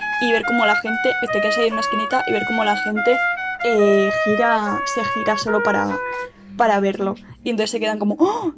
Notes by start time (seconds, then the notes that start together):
0.00 G#5
0.42 F5
0.85 F#5
1.27 D#5
1.70 C#5
2.10 F#5
2.95 F5
3.36 F#5
3.59 F5
3.78 D#5
4.65 C#5
5.46 A#4
5.89 B4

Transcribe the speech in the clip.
y ver cómo la gente, te quedas ahí en una esquinita y ver cómo la gente eh, gira, se gira solo para, para verlo. Y entonces se quedan como, ¡oh!